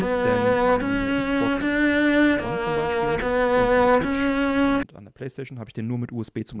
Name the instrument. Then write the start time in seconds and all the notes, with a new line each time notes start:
cello
0.00 B3
0.80 C#4
1.61 D4
2.38 A#3
3.21 B3
4.02 C#4